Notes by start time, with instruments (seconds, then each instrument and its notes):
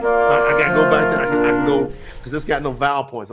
0.00 bassoon A#3, clarinet A#3, oboe F4, flute D5
0.66 bassoon F3, clarinet A3, flute C5
0.95 flute A#4
1.26 bassoon A#2, clarinet D4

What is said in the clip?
I, I gotta go back there. I can I can go because it's got no vowel points.